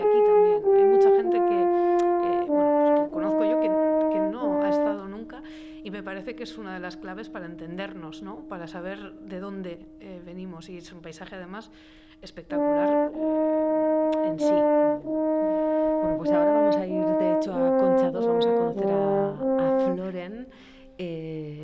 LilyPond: \new Staff \with { instrumentName = "horn" } { \time 4/4 \tempo 4 = 96 gis'4 g'4 f'2 | d'4 dis'2 d'4 | dis'1~ | dis'1~ |
dis'1 | d'4 dis'2 d'4 | dis'2 d'4 dis'4 | c'4 ais4 g4 c'4 | }